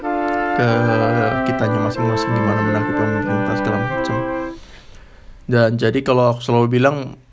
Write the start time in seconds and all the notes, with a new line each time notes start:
0.00 D4 F4 A4 F5
0.64 B3 D4 G4 G5
0.99 F5
1.30 C4 E5
1.59 B3 D4 D5
1.93 A3 E4 A4 C5
2.27 G3
2.59 F3 D4
2.89 D3
3.23 G3 G4 B4
3.85 C3 C5
3.92 E4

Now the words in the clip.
ke kitanya masing-masing gimana menanggapi pemerintah segala macam. Dan jadi kalau aku selalu bilang